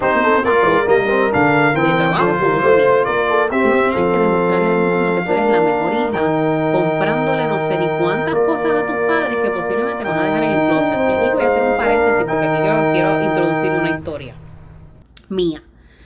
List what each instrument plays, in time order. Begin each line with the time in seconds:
0.00 tuba C4, trombone D#4, horn G4, trumpet C5
0.23 horn A4
0.44 tuba A#3, trombone F4, horn A#4, trumpet D5
0.64 tuba G#3
0.86 tuba G3, trombone A#3, trumpet D#5
1.09 trombone C4
1.30 tuba D3, trombone D4, trumpet F5
1.73 tuba E3, trombone C4, trumpet G5
2.17 tuba F3, trombone F4, horn A4, trumpet C5
2.39 tuba G3, horn A#4
2.62 tuba A3, horn C5
3.05 tuba A#3, horn A#4, trumpet D5
3.29 horn A4
3.50 tuba C4, trombone C4, horn G4, trumpet E5
3.91 tuba F3, horn A4, trumpet F5
5.25 tuba A#3, trombone D4, horn A#4
6.12 tuba D#3, trombone D#4, trumpet G5
8.32 tuba A#3, trombone F4, trumpet D5
10.04 tuba D#3, trombone D#4, trumpet G5
10.50 tuba D#4
10.74 tuba D4
10.94 tuba C4, horn C5
11.17 tuba A#3
11.37 tuba G#3, trumpet F5
11.81 tuba A#3, trombone D4, horn A#4
12.23 tuba D#3, trombone D#4, trumpet G5